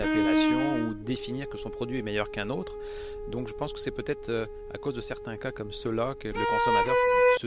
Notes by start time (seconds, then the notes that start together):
0.01 D#4
1.02 G#4
6.35 A#4
6.86 B4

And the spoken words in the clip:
appellation ou définir que son produit est meilleur qu'un autre. Donc je pense que c'est peut-être à cause de certains cas comme ceux-là que le consommateur se